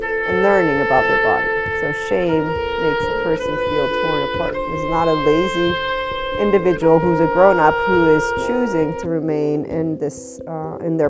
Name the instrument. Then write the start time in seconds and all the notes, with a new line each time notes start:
oboe
0.01 A4
2.26 A#4
3.39 B4
4.53 C5
6.80 A#4